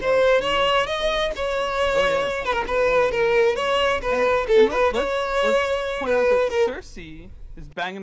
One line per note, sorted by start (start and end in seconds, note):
0.00 0.41 C5
0.41 0.86 C#5
0.86 1.31 D#5
1.36 2.45 C#5
2.45 2.52 B4
2.52 2.64 A#4
2.67 3.11 B4
3.11 3.56 A#4
3.56 4.01 C#5
4.01 4.46 B4
4.47 4.70 A4
4.71 4.93 B4
4.94 6.06 C#5
6.06 6.50 B4
6.50 6.72 A#4